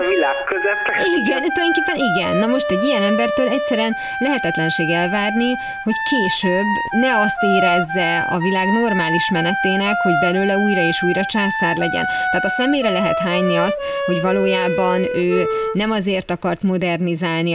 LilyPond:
\new Staff \with { instrumentName = "clarinet" } { \time 4/4 \tempo 4 = 122 cis''4 gis''2 g''4 | f''8 dis''8 d''2. | g''1 | a''4 ais''4 g''4 f''4 |
g''4 ais''4 a''4 g''4 | f''4 g''2 a''4 | fis''2 e''4 d''4 | cis''4 b'2 a'4 | }